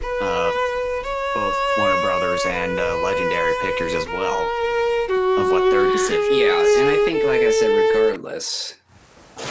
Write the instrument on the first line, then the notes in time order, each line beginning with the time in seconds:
violin
0.01 B4
1.03 C#5
2.53 B4
4.07 A#4
5.08 F#4
6.10 G#4
7.12 A4